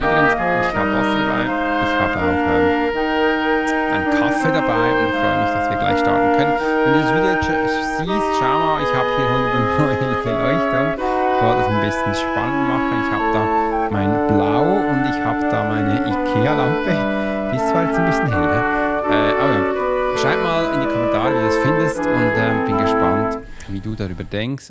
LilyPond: <<
  \new Staff \with { instrumentName = "flute" } { \time 4/4 \tempo 4 = 82 dis''2 f''2 | g''2. f''4~ | f''4 g''2 ais''4 | gis''2 e''4 fis''4 |
gis''2 a''8. g''16 fis''4~ | fis''2. e''4~ | e''4 d''2. | e''8 d''8 c''4 b'8 a'4. | }
  \new Staff \with { instrumentName = "oboe" } { \time 4/4 g'8 gis'8 ais'4 c''4 ais'4~ | ais'2 c''2 | ais'2. dis''4~ | dis''2 cis''4 b'4~ |
b'4 cis''2 a'4~ | a'2 b'2 | a'8 g'8 fis'4 a'4 b'4~ | b'4 a'4 gis'4 e'4 | }
  \new Staff \with { instrumentName = "clarinet" } { \time 4/4 ais4 dis'2 d'4 | dis'1 | d'4 dis'2 g'4 | gis'2. fis'4 |
e'2. d'4~ | d'1 | cis'4 d'4 fis'2 | e'2 d'8 c'4. | }
  \new Staff \with { instrumentName = "bassoon" } { \time 4/4 dis8 f8 g4 gis4 ais4 | dis4 dis'8 d'8 c'8 ais8 gis4 | ais4 dis2 dis'4 | b4 c'4 cis'4 dis'4 |
e'4 cis'4 a4 d4~ | d4 d'8 cis'8 b8 a8 g4 | a4 d4 d'8 cis'8 b8 a8 | gis4 a4 e4 a,4 | }
>>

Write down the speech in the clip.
Übrigens, ich habe Wasser dabei. Ich habe auch ähm, einen Kaffee dabei und freue mich, dass wir gleich starten können. Wenn du das Video siehst, schau mal, ich habe hier eine neue Beleuchtung. Ich wollte es ein bisschen spannend machen. Ich habe da mein Blau und ich habe da meine IKEA-Lampe. Die ist zwar jetzt ein bisschen hell, äh, aber ja, schreib mal in die Kommentare, wie du das findest und äh, bin gespannt, wie du darüber denkst.